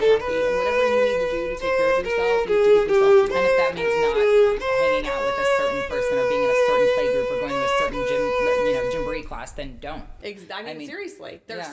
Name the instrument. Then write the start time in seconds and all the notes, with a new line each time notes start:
violin
0.00 A4
0.19 B4
1.60 C5
2.04 A#4
2.47 G#4
2.88 G4
3.30 C5
3.77 A#4
4.14 G#4
4.60 C5
5.04 C#5
5.89 B4
7.48 C#5
7.93 B4